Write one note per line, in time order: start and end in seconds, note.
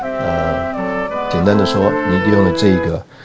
0.00 0.72 C4
0.00 1.09 C4
0.00 0.73 G4
0.00 0.73 E5
0.73 1.09 F#3
0.73 1.09 A4
0.73 1.45 D5
1.09 1.45 G#3
1.09 1.47 B3
1.09 1.43 B4
1.43 2.19 A3
1.43 1.81 C4
1.43 1.79 E4
1.43 2.17 C5
1.80 2.17 D4
1.80 2.53 A4
2.17 2.89 E3
2.17 2.89 E4
2.17 2.89 B4
2.55 2.89 G#4